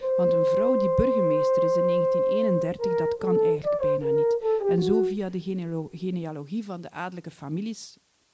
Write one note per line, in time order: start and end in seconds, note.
0.00 2.79 C5
2.79 3.19 A#4
3.20 3.60 A4
3.63 3.80 D5
3.80 4.00 C5
4.01 4.41 A#4
4.41 4.60 A4
4.60 4.77 G4
4.77 5.18 F#4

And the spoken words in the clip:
Want een vrouw die burgemeester is in 1931, dat kan eigenlijk bijna niet. En zo via de genealogie van de adellijke families